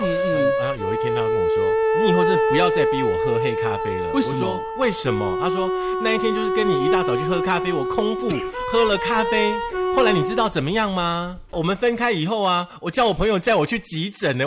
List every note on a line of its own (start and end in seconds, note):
0.00 0.77 C#5
0.77 5.04 A4
5.04 8.53 F#4
8.53 8.91 B4
8.93 9.71 A#4
9.71 10.49 F#4